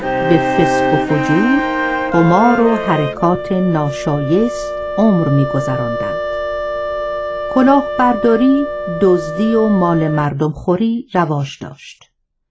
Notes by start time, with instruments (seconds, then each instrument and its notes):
0.00 cello C3 D#4, flute G4, clarinet C5
1.07 cello C4, flute C5, clarinet G5
1.60 cello A#3
2.09 cello A3 F4, clarinet F5
2.62 clarinet D#5
3.15 cello A#3, flute A#4, clarinet D5